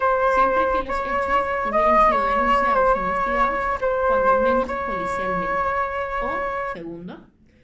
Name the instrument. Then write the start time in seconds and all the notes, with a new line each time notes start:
flute
0.00 C5
0.88 C#5
1.72 D#5
2.11 C#5
2.74 C5
2.94 C#5
3.80 C5
4.67 C#5